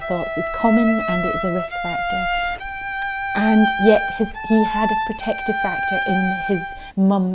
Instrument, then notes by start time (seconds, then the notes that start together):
violin
0.00 E5
1.70 F5
2.59 G5
4.34 A5
5.19 G5